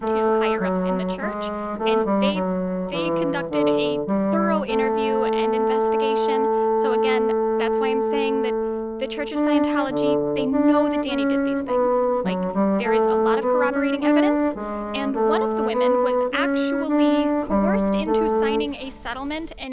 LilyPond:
\new Staff \with { instrumentName = "bassoon" } { \time 4/4 \tempo 4 = 103 a4 fis4 gis4 a8 g8 | fis4 e4 d4 g4 | a1~ | a1 |
d'4 d4 d'4 cis'4 | b4 fis8 g8 a4 b8 cis'8 | d'4 gis4 a4 b4 | cis'4 d'4 g4 a4 | }